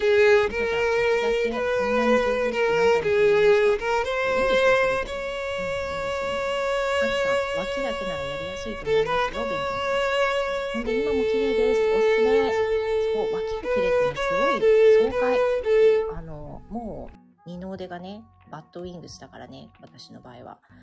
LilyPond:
\new Staff \with { instrumentName = "violin" } { \time 4/4 \tempo 4 = 119 gis'4 ais'2 b'4~ | b'4 ais'4 gis'4. ais'8 | c''2 cis''2~ | cis''1~ |
cis''4. a'8 b'8 cis''4.~ | cis''4. a'2~ a'8~ | a'2. b'4 | cis''4 a'4 b'4 a'4 | }